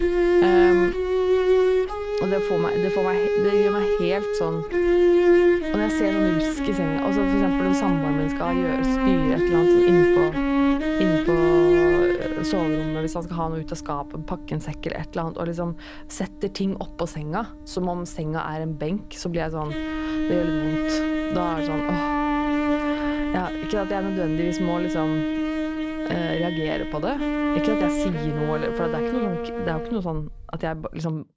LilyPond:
\new Staff \with { instrumentName = "viola" } { \time 4/4 \tempo 4 = 64 f'4 fis'4 gis'2~ | gis'4 f'4 dis'4 cis'4~ | cis'4 c'4 f'4 cis'8 dis'8 | f'4 dis'4 d'2~ |
d'1~ | d'4 dis'2 d'4~ | d'4 dis'2.~ | dis'4 d'4 ais2 | }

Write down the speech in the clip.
Um, og det, får meg, det, får meg, det gjør meg helt sånn og når jeg ser sånn rusk i senga altså For eksempel hvis samboeren min skal gjøre, styre et eller annet sånn innpå inn på øh, soverommet, hvis han skal ha noe ut av skapet, pakke en sekk eller et eller annet, og liksom setter ting oppå senga, som om senga er en benk, så blir jeg sånn Det gjør litt vondt. Da er det sånn åh ja, Ikke at jeg nødvendigvis må liksom øh, reagere på det. Ikke at jeg sier noe, for det er, noe sånn, det er jo ikke noe sånn at jeg liksom